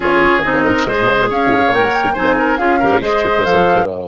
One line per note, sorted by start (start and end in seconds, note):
0.00 0.43 C#4
0.00 0.41 F4
0.00 0.64 G#4
0.00 0.42 C#5
0.42 0.87 C4
0.42 0.87 D#4
0.42 1.28 D#5
0.65 0.86 A#4
0.87 1.30 G#3
0.87 1.74 G#4
0.87 1.29 C5
1.29 1.72 C#4
1.29 2.13 C#5
1.29 1.74 F5
1.72 2.16 A#3
1.72 2.15 A#4
1.72 1.83 G5
1.83 1.93 F#5
1.93 2.15 G5
2.13 2.58 C4
2.13 2.57 D#4
2.13 2.35 C5
2.13 2.57 G#5
2.37 2.58 A#4
2.57 3.01 C#4
2.57 2.79 F4
2.57 2.79 G#4
2.57 3.00 F5
2.79 3.00 G4
2.79 3.00 A#4
3.00 3.44 G#3
3.00 3.43 G#4
3.00 3.85 C5
3.00 3.45 D#5
3.43 3.85 F3
3.43 3.85 A4
3.43 3.85 F5